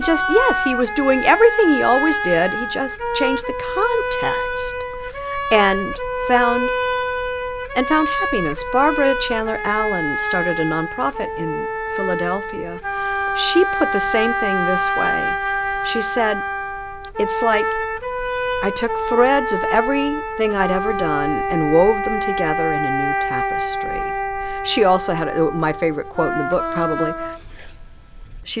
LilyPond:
\new Staff \with { instrumentName = "oboe" } { \time 4/4 \tempo 4 = 70 fis'4 gis'2~ gis'8 ais'8 | b'2 cis''4 b'4~ | b'4 cis''4 b'4 gis'4~ | gis'4 a'2 g'4~ |
g'1 | a'4 b'4 a'2 | g'1~ | g'2~ g'8 f'8 e'4 | }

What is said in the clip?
just yes he was doing everything he always did. He just changed the context and found and found happiness. Barbara chandler allen started a nonprofit in philadelphia. She put the same thing this way. She said it's like i took threads of everything i'd ever done and wove them together in a new tapestry. She also had my favorite quote in the book probably she